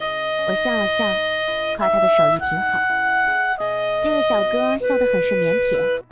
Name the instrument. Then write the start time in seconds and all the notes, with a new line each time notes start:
clarinet
0.00 D#5
1.79 E5
2.39 F#5
3.57 D#5
4.80 B4